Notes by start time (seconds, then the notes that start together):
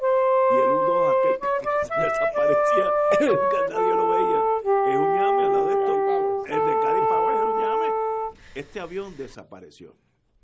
0.00 C5
1.38 C#5
1.63 D5
1.89 E5
2.32 D5
3.24 C#5
3.71 A4
4.61 G4
6.49 A4